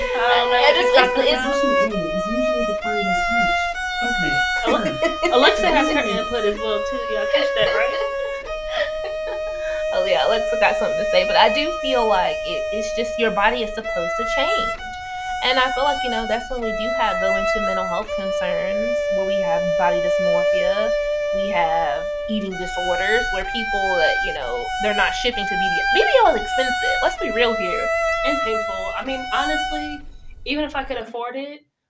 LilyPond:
\new Staff \with { instrumentName = "violin" } { \time 4/4 \tempo 4 = 64 b'4. cis''8 dis''4 f''4 | fis''4 dis''2 cis''4~ | cis''4 dis''2.~ | dis''2~ dis''8. e''4 fis''16~ |
fis''4.~ fis''16 e''4. d''8.~ | d''1 | fis''4 g''4 fis''4 g''4 | fis''4 e''2 fis''4 | }